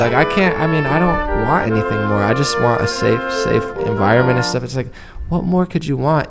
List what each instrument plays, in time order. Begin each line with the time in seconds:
0.00 tuba G#3, trombone E4, oboe B4 E5
0.21 oboe D5
0.42 tuba A3, oboe A4 C#5
0.85 tuba F#3, trombone D4, oboe D5
1.26 tuba G3, oboe G4 A#4
1.65 tuba A3, trombone C4, oboe F4 C5
2.09 tuba A#3, oboe D5
2.50 trombone A#3
2.89 trombone C4, oboe C5
3.32 tuba A3
3.74 tuba G3, trombone A#3, oboe A#4
3.95 trombone C4, oboe E4
4.14 tuba F3, trombone D4, oboe F4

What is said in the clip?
Like I can't. I mean, I don't want anything more. I just want a safe, safe environment and stuff. It's like, what more could you want?